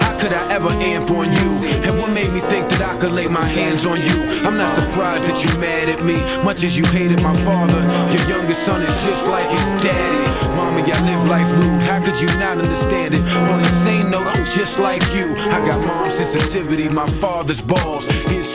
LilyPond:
\new Staff \with { instrumentName = "cello" } { \time 4/4 \tempo 4 = 110 c'8 ais8 gis4 g4 a4 | ais4 ais,4 dis4 dis'4 | d'4 c'4 ais4 c'4 | f2. f'8 e'8 |
d'8 c'8 ais8 g8 c'4 c4 | f2 f'4 c'4 | f2 f'4 c'8 ais8 | gis4 ais4 dis2 | }